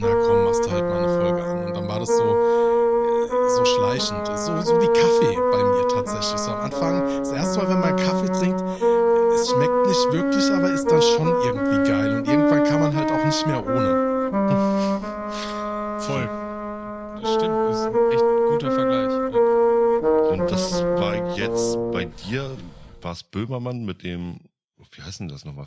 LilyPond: \new Staff \with { instrumentName = "bassoon" } { \time 4/4 \tempo 4 = 87 ais4 f2 ais4~ | ais8. b4 gis4 ais4 b16~ | b8. gis4 cis4 fis4~ fis16~ | fis8. ais4 b4 cis'4 ais16~ |
ais16 b8 cis'4 d'4 dis'4 c'16~ | c'8. g4 gis2~ gis16~ | gis4 a4 ais4 c'4 | ais4 dis8 f16 fis16 f4 ais,4 | }